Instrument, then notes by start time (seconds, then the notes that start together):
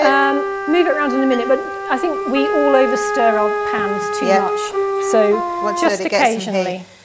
trombone
0.02 G4
2.35 G#4
4.72 G4
5.31 F4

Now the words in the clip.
Um, move it around in a minute, but I think we all overstir our pans too Yeah. much. So to just let it get some occasionally.